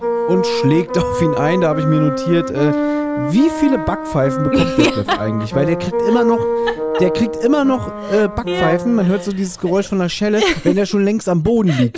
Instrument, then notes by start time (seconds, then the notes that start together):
bassoon
0.00 A#3
0.86 B3
1.69 C4
2.53 D4
3.34 D#4
4.19 C4
5.05 G#3
5.50 F3
5.90 A#3
6.75 D#3
7.62 G#3
8.42 F3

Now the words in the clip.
und schlägt auf ihn ein. Da habe ich mir notiert, äh, wie viele Backpfeifen bekommt Detlef eigentlich? Weil der kriegt immer noch, der kriegt immer noch äh, Backpfeifen. Man hört so dieses Geräusch von der Schelle, wenn der schon längst am Boden liegt.